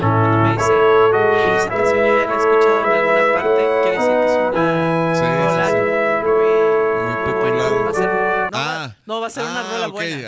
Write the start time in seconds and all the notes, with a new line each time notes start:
0.00 A2 C#4 E4 A4
0.56 A3 E4 A4 C#5
1.11 G#3 F#4 D#5
1.44 F#3
1.68 G#3 E4 B4 E5
2.26 A3 A4 C#5
2.81 G#3 B4 E5
3.38 A3 C#5 F#5
3.96 B3 D#4 B4
4.53 E3 E4 G#5
5.65 G#3 E5
6.21 A3 A4 C#5
7.64 G#3
7.93 F#3 F#4 D5